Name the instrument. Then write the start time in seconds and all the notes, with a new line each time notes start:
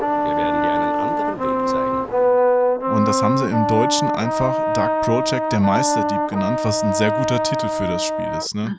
trombone
0.00 D4
1.37 C4
2.10 B3
2.79 C4
3.50 D4
4.21 D#4
5.61 D4
6.34 D#4